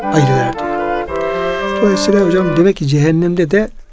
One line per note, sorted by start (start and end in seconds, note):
0.00 0.53 G3
0.00 0.27 D4
0.00 0.52 B4
0.00 0.53 G5
0.29 0.55 E4
0.53 1.06 D3
0.53 1.07 F4
0.53 0.78 A4
0.53 1.07 F5
0.78 1.04 B4
1.06 1.32 E3
1.06 1.85 G4
1.06 2.11 C5
1.06 1.60 E5
1.32 1.58 F3
1.59 2.62 G3
1.59 2.62 D5
1.85 2.11 D4
2.11 2.34 G4
2.11 2.62 B4
2.34 2.61 F4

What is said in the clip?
Aileler diyor. Dolayısıyla hocam demek ki cehennemde de